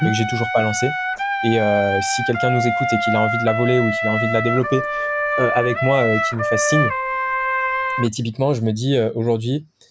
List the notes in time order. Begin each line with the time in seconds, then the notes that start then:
0.00 F#5
1.18 G5
2.33 F5
3.46 E5
4.62 D5
5.75 E5
6.38 D5
6.90 C5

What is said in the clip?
mais que j'ai toujours pas lancé. Et euh, si quelqu'un nous écoute et qu'il a envie de la voler ou qu'il a envie de la développer avec moi, qui nous fasse signe. Mais typiquement, je me dis aujourd'hui,